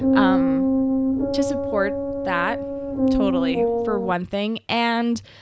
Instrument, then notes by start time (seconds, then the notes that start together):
tuba
0.00 C4
1.19 C#4
2.96 C4
3.53 A#3